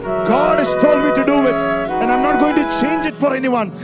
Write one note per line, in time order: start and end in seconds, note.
0.00 0.64 F#3
0.00 1.24 F#4
0.00 0.63 A#4
0.00 0.65 E5
0.64 1.26 B3
0.64 1.26 B4
0.64 1.27 D#5
1.25 1.88 C#4
1.25 1.86 G#4
1.25 1.88 C#5
1.25 1.88 E5
1.86 2.48 D#4
1.86 2.48 F#4
1.86 3.08 B4
1.86 2.49 F#5
2.48 3.08 E4
2.48 3.08 G#5